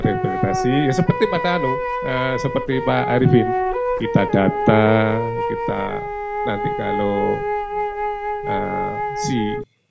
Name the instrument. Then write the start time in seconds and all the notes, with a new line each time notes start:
flute
0.01 F#4
1.06 B4
2.70 A#4
2.92 G#4
3.22 F#4
3.72 B4
4.02 A#4
4.28 G#4
4.84 A#4
5.88 G#4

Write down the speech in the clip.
rehabilitasi. Ya seperti pada anu, uh, seperti Pak Arifin, kita data, kita nanti kalau uh, si